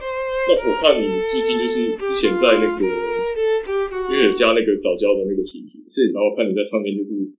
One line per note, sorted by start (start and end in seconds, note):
0.00 0.56 C5
0.57 0.85 A#4
0.86 1.98 A4
1.99 2.23 G4
2.23 2.79 F4
2.82 3.35 A#4
3.35 3.63 A4
3.66 3.91 G4
3.91 4.47 F#4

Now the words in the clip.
那我看你们最近就是之前在那个，因为有加那个早教的那个群组，是，然后我看你在上面就是